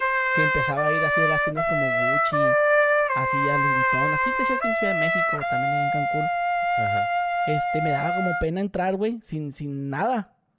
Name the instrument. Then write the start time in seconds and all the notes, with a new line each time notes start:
trumpet
0.00 C5
0.76 D5
1.56 E5
2.31 D5
3.08 C5
4.60 E5
5.40 F5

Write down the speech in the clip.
que empezaba a ir así a las tiendas como Gucci, así a Louis Vuitton, así de hecho aquí en Ciudad de México, también ahí en Cancún, Ajá. Este, me daba como pena entrar, güey, sin, sin nada.